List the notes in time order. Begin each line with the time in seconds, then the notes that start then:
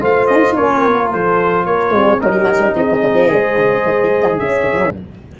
0.00 A3 F4 C5 F5
0.27 D#5
0.56 A#3 A#4 C#5
1.11 F3 A4 C5
1.65 A#3 A#4 C#5
1.94 C4 G#4
2.20 C#4 D#4 G4 A#4
2.75 C4 G#4 D#5
3.28 G#3 G#4 C5
4.38 C#4 C#5 E5